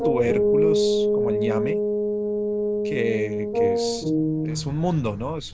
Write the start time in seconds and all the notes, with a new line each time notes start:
0.00 A#3
0.27 G#3
3.53 A#3
4.02 D#3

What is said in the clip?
tubérculos como el ñame, que, que es es un mundo, ¿no? Es